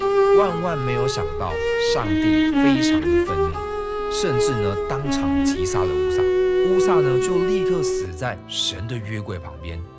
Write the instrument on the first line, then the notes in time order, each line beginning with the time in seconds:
viola
0.00 G4
0.48 G#4
1.50 A#4
2.03 D#4
2.52 C#4
2.75 D#4
3.03 F4
3.26 G4
3.54 G#4
5.04 C#4
5.54 F#4